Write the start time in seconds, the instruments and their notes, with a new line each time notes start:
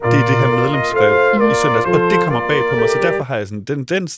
0.00 tuba A#2, trombone F4, horn A#4, trumpet D5
0.48 tuba A#3
0.71 trumpet D#5
0.92 tuba A3, horn C5, trumpet F5
1.36 tuba A#3, horn A#4, trumpet D5
1.84 tuba F3, horn A4, trumpet C5
2.27 tuba A#3, horn A#4, trumpet D5
2.74 tuba A3, trombone G4
3.00 tuba G3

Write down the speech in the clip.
Det er det her medlemsbrev mm-hmm. i søndags, og det kommer bag på mig, så derfor har jeg sådan en tendens